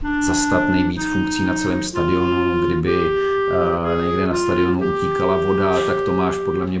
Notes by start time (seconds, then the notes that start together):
0.02 D4
0.94 D#4
1.92 F4
2.83 G4
3.81 G#4
4.29 F4
4.77 G4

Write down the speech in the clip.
zastat nejvíc funkcí na celém stadionu. Kdyby uh, někde na stadionu utíkala voda, tak Tomáš podle mě